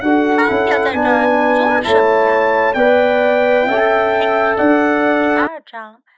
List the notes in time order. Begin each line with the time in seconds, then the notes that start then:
0.00 D4 F#4 A4 F#5
0.47 C#4 E4
0.92 B3 D4 B4 G#5
1.83 A3 E4 C#5 A5
2.73 B3 B4 D5 G5
3.66 C#4 A4 E5
4.57 D4 D5 F#5